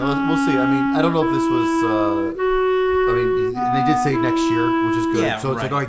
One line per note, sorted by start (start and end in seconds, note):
0.00 1.17 C#4
1.18 2.35 E4
2.35 3.52 F#4
3.52 4.10 B3
4.10 5.28 E4